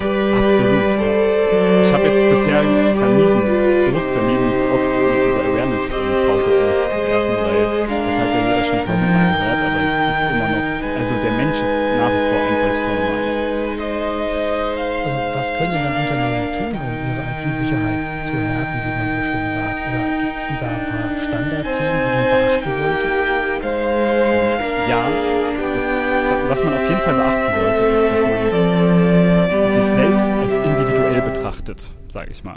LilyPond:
<<
  \new Staff \with { instrumentName = "violin" } { \time 4/4 \tempo 4 = 61 d''1 | c''2 dis''2 | f''4 g''2 gis''4~ | gis''2 dis''4 f''4~ |
f''4 g''2.~ | g''2 gis''4 g''4 | f''2 g''4 e''4~ | e''4 d''2 e''4 | }
  \new Staff \with { instrumentName = "violin" } { \time 4/4 b'4 c''2 b'4 | g'2 c''2 | ais'2. b'4~ | b'2 c''2 |
ais'1~ | ais'2 c''4 g'4 | c''4 ais'8 gis'8 g'2 | a'2 g'2 | }
  \new Staff \with { instrumentName = "viola" } { \time 4/4 g'4 a'4 g'8 d'8 g'8 f'8 | dis'2 g'4 gis'4 | d'4 dis'2.~ | dis'1 |
d'4 dis'2.~ | dis'1~ | dis'4 d'2 c'4~ | c'2 b4 g4 | }
  \new Staff \with { instrumentName = "cello" } { \time 4/4 g4. fis8 g2 | c2 c'8 ais8 gis4~ | gis8 ais8 f8 dis4. gis4~ | gis1 |
ais4 dis2. | dis'4 d'4 c'4 ais4 | gis4 ais4 b4 c'4 | a4 f4 g4 c4 | }
>>